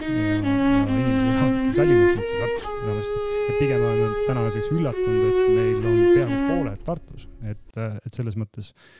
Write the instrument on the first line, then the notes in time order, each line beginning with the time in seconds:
viola
0.00 D#4
0.43 C#4
0.87 C4
1.73 F4
2.17 A#4
2.64 G#4
4.92 F#4
5.83 F4
6.26 C#4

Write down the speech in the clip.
ja, ja inimesed elavad ikkagi Tallinnas, mitte Tartus enamasti. et pigem oleme tänaseks üllatunud, et meil on peaaegu pooled Tartus, et, et selles mõttes